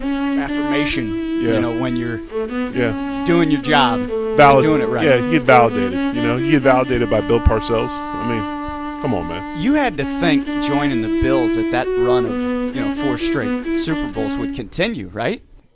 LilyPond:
\new Staff \with { instrumentName = "viola" } { \time 4/4 \tempo 4 = 132 cis'4 d'4 e'2~ | e'4 a8 b8 cis'2 | b4 a2 b4 | a8 b8 cis'8 d'8 e'8 cis'8 d'4~ |
d'1~ | d'2 cis'4 d'4 | e'2 fis'4 b4 | cis'8 d'8 e'8 b8 e'8 d'8 cis'4 | }